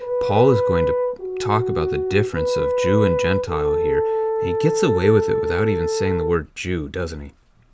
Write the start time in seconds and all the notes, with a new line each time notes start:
0.00 B4
1.19 F#4
2.32 B4
3.47 A4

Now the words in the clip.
Paul is going to talk about the difference of Jew and Gentile here. And he gets away with it without even saying the word Jew, doesn't he?